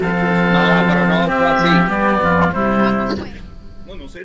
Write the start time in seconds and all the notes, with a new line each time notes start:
0.00 F3 C4 A4 F5
1.26 C4 G4 E5
1.58 F3
1.87 G3 B3 D5
2.22 F2 F4
2.52 C3 G3 E4 C5